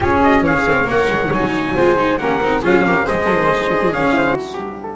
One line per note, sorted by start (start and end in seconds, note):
0.00 0.66 C#4
0.00 0.21 F4
0.00 0.41 G#4
0.00 0.23 C#5
0.23 0.44 F#4
0.23 0.45 D#5
0.44 0.87 G#4
0.44 1.75 C#5
0.44 0.90 F5
0.66 0.84 C4
0.84 1.06 A#3
0.84 1.31 A#4
0.84 1.33 F#5
1.07 1.29 G#3
1.31 1.74 F#3
1.31 1.77 D#4
1.31 2.17 G#5
1.75 2.18 G#3
1.75 1.96 F4
1.75 2.19 C5
1.96 2.18 D#4
2.17 2.40 A#3
2.17 2.42 C#4
2.17 2.61 A#4
2.17 2.61 F#5
2.41 2.63 C4
2.41 2.62 D#4
2.61 3.06 C#4
2.61 2.84 F4
2.61 2.83 G#4
2.61 3.07 F5
2.86 3.05 G4
2.86 3.04 A#4
3.04 3.95 G#3
3.04 4.35 G#4
3.04 3.92 C5
3.04 3.93 D#5
3.93 4.35 C#4
3.93 4.15 C#5
3.93 4.35 F5
4.16 4.35 C5